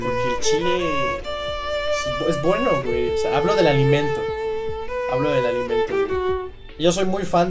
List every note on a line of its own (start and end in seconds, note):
0.00 0.41 B4
0.43 0.60 A4
0.60 0.79 B4
0.79 1.19 C#5
1.24 2.43 D5
2.43 2.83 C#5
2.85 4.87 A4
4.87 5.68 B4
5.68 5.88 A4
5.90 6.08 G4
6.08 6.49 F#4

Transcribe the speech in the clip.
porque el chile es, bu- es bueno, güey. O sea, hablo del alimento. Hablo del alimento, güey. Yo soy muy fan